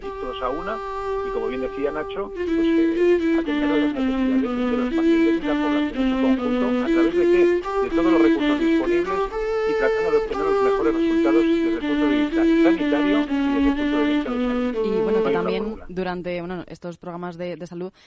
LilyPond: \new Staff \with { instrumentName = "viola" } { \time 4/4 \tempo 4 = 122 g'1~ | g'8. f'16 e'4 f'8 e'8 d'4 | c'4 b4 e'4 d'4 | c'4 b4 e'8 f'4 g'8 |
e'4 d'8 e'8 f'8 g'8 a'4~ | a'4 g'4 e'2 | d'4 e'4 d'4 cis'4 | d'4 b4 a2 | }